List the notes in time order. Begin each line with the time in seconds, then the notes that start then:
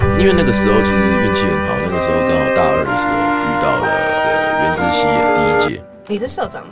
0.00 G3 G4 B4 D5
1.89 C4 C5 D#5
2.85 D4 F4 A#4 F5
3.81 D#4 G5
4.77 A#3 D4 F5
5.26 G#4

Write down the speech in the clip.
因为那个时候其实运气很好，那个时候刚好大二的时候遇到了个原之喜演第一届，你是社长吗？